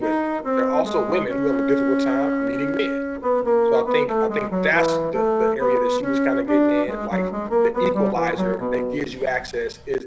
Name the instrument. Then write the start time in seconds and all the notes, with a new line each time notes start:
bassoon
0.00 D#4
0.43 C4
0.84 G#3
1.27 C#4
3.21 B3
3.44 A#3
3.84 B3
4.07 A3
4.28 G#3
4.50 F#3
4.71 E3
5.13 A3
5.58 B3
6.01 C#4
6.46 D4
6.87 G#3
7.10 F#3
7.31 G#3
7.49 A#3
7.74 B3
7.93 G3
8.13 E3
8.37 F#3
8.57 B2